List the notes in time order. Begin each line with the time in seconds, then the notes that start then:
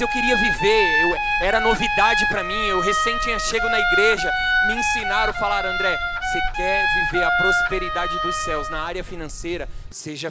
0.00 G#5
0.57 A5
1.15 G#5
1.48 F#5
1.78 G#5
2.35 D#5
3.56 F5
4.16 F#5
4.76 G#5
5.02 F#5
5.34 F5
6.20 F#5
6.54 G#5
7.13 F5
7.70 D#5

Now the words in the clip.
eu queria viver, eu, era novidade para mim, eu recém tinha chego na igreja, me ensinaram, falar André, você quer viver a prosperidade dos céus na área financeira, seja